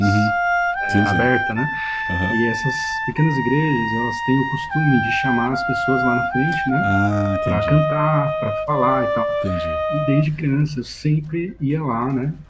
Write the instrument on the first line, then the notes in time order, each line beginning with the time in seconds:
clarinet
0.00 F5
0.74 G5
1.55 A5
3.14 A#5
4.69 G5
5.51 F5
6.31 G5
6.69 F5
7.08 D#5
8.66 D5
9.45 D#5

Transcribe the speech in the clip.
Uhum. É, sim, aberta, né? Uhum. E essas pequenas igrejas, elas têm o costume de chamar as pessoas lá na frente, né? Ah, para cantar, para falar e tal. Entendi. E desde criança eu sempre ia lá, né?